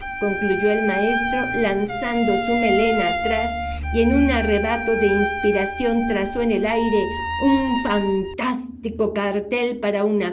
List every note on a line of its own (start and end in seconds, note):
0.00 1.88 G5
1.88 3.78 F5
3.82 6.68 G5
6.68 8.34 A#5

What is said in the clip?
concluyó el maestro lanzando su melena atrás y en un arrebato de inspiración trazó en el aire un fantástico cartel para una